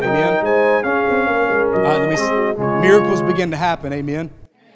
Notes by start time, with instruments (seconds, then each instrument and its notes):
0.00 tuba F#3, trombone D#4, horn A#4, trumpet G5
0.41 tuba G#3, horn C5, trumpet G#5
0.83 trombone C#4, tuba C#4, horn G#4, trumpet F5
1.09 tuba C4
1.27 tuba A#3, horn A#4
1.49 tuba G#3
1.72 tuba F#3, trumpet D#5
2.13 tuba G#3, trombone C4, horn G#4
2.35 horn F#4
2.55 tuba C#3, trombone G#3, horn F4, trumpet C#5